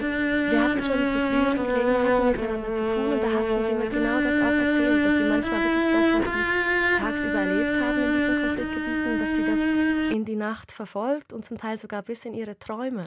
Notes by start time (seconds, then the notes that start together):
0.00 D4
0.79 C#4
1.56 B3
2.36 A3
3.91 D4
5.42 E4
6.26 F4
7.01 D4
8.57 D#4